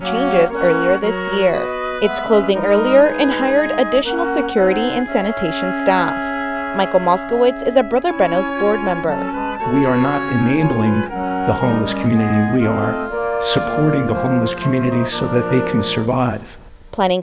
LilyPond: <<
  \new Staff \with { instrumentName = "flute" } { \time 4/4 \tempo 4 = 119 fis'4 cis''2 dis''4 | e''4 dis''4 b'4 dis''4 | fis''2 e''2~ | e''1 |
gis''2 a''2 | gis''2 fis''4 dis''4~ | dis''2 d''2 | c''2 ais'2 | }
  \new Staff \with { instrumentName = "oboe" } { \time 4/4 cis'4 fis'4 ais'4 b'4~ | b'4 ais'4 gis'2 | fis'4 gis'2.~ | gis'1 |
cis''2 a'8 b'8 cis''4~ | cis''4. b'8 ais'2 | gis'4 f'2.~ | f'4. dis'8 d'2 | }
  \new Staff \with { instrumentName = "clarinet" } { \time 4/4 ais4 cis'4 fis'2 | b8 cis'8 dis'2. | cis'4 dis'4 cis'2~ | cis'1 |
e'4 f'4 cis'4 fis'4~ | fis'8 dis'8 f'4 cis'4 dis'8 cis'8 | b4 c'4 ais2~ | ais4 a4 f2 | }
  \new Staff \with { instrumentName = "bassoon" } { \time 4/4 fis4 ais4 fis4 b4 | gis4 g4 gis2 | ais4 c'4 cis'2 | cis1 |
cis'2 fis8 gis8 a8 b8 | cis'4 cis4 fis4 g4 | gis4 a4 ais4 ais,4 | f2 ais,2 | }
>>